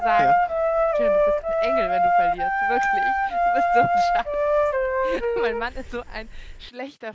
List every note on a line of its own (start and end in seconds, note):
0.00 0.47 F5
0.47 0.92 E5
0.92 1.39 D5
1.42 1.87 E5
1.87 2.34 F5
2.37 3.29 G5
3.29 4.24 F5
4.25 4.72 D5
4.72 5.19 C5
5.19 5.66 A#4